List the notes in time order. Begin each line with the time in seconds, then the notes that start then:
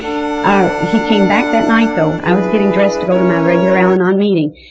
0.00 D4 A4 F#5
2.19 E4 G#4 B4
3.08 C#4 A#4 C#5